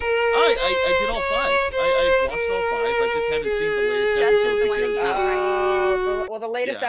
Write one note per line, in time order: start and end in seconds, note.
0.00 0.56 A#4
0.56 1.13 C5
1.14 1.71 C#5
1.71 2.28 C5
2.29 3.43 A#4
3.43 5.14 G#4
5.16 6.28 F#4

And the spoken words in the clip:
I, I I did all five. I, I've watched all five. I just haven't seen the latest Just episode missed the one that because came Oh, the, well, the latest Yeah.